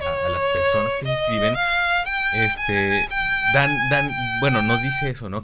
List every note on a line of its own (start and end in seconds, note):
0.00 1.02 C#5
1.05 1.54 D#5
1.54 2.05 F5
2.05 2.56 G5
2.57 3.08 G#5
3.10 3.61 G5
3.61 4.08 G#5
4.08 5.10 G5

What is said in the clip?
a, a las personas que se inscriben, este, dan, dan, bueno, nos dice eso, ¿no?